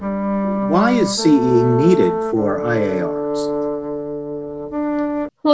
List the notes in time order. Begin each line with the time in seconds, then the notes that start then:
0.00 G3
1.16 A3
2.35 D3
4.70 D4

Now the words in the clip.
Why is CE needed for IARs? Well,